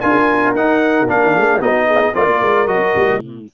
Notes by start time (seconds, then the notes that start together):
0.00 D4 F4 A#4 G#5
0.54 D#4 F#5
1.07 A#3 D4 F5
1.34 G#4
1.59 B3 D#4 F#4 D#5
1.86 G#4
2.14 A#3 F4 A#4 D5
2.41 G#3
2.67 F#3 F#4 D#5
2.95 G3